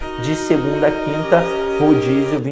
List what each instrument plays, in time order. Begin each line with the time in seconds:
0.00 cello D#4, viola F#4, violin A#4 D#5
1.20 cello C#4, viola G4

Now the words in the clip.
De segunda a quinta, rodízio R$